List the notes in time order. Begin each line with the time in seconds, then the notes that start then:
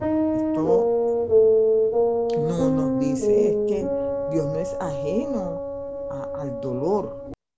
0.01 D#4
0.65 A#3
1.28 A3
1.92 A#3
2.58 C4
3.19 G#3
3.80 C#4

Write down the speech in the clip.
Esto no nos dice es que Dios no es ajeno al dolor,